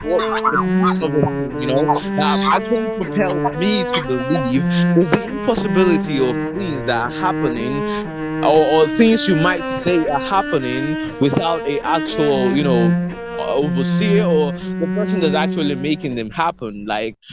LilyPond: \new Staff \with { instrumentName = "cello" } { \time 4/4 \tempo 4 = 119 a4 fis4 cis4 d4 | g4 a4 d4 b4 | c'4 f4 ais8 gis8 g4 | dis4 ais,4 dis4 gis4 |
dis4 dis'4 d'4 c'8 ais8 | c'8 d'8 dis'4 ais4. dis'8 | a8 g8 f4 ais4 f4~ | f4 fis2. | }